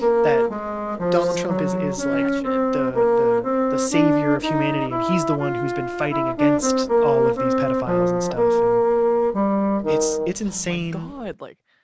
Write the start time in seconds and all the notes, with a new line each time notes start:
0.00 A#3
0.49 G#3
0.98 F3
1.47 F#3
1.96 C#4
2.43 C4
2.94 A#3
3.42 C4
3.90 D4
4.42 D#4
4.89 E4
5.38 F4
6.10 E4
6.37 D4
6.61 C4
6.88 A#3
7.35 C4
7.86 F3
8.35 A#3
9.33 G3
9.82 D#3